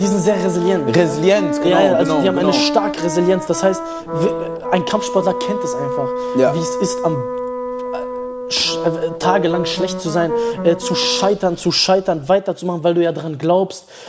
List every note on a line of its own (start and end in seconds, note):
0.00 1.33 A3
1.33 1.87 D4
1.90 2.44 C#4
2.44 2.96 D4
2.96 3.50 D#4
3.50 4.04 E4
4.05 4.59 E3
4.61 8.64 B3
8.64 9.18 E3
9.19 9.46 D#3
9.48 9.75 E3
9.75 10.02 F#3
10.03 10.26 G#3
10.26 10.53 A#3
10.56 10.79 F#3
10.79 11.33 B3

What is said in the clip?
Die sind sehr resilient. Resilient, genau, ja, ja, also genau, die haben genau. eine starke Resilienz. Das heißt, ein Kampfsportler kennt es einfach, Ja. wie es ist, am äh, sch- äh, tagelang schlecht zu sein, äh, zu scheitern, zu scheitern, weiterzumachen, weil du ja daran glaubst.